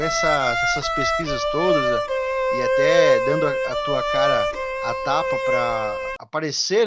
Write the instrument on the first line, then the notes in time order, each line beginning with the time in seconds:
violin
0.00 E5
0.39 F5
0.82 E5
1.26 D5
2.08 C5
3.71 D5
4.54 C5